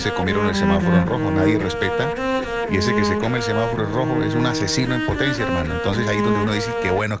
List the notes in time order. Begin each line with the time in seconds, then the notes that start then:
0.00 A#3
0.26 G#3
0.53 G3
0.81 F3
1.06 D#3
1.63 A#3
2.16 C4
2.43 A#3
2.67 G#3
3.26 A#3
3.76 D#3
4.86 D#4
5.14 D4
5.38 C4
5.66 A#3
5.94 G#3
6.48 A#3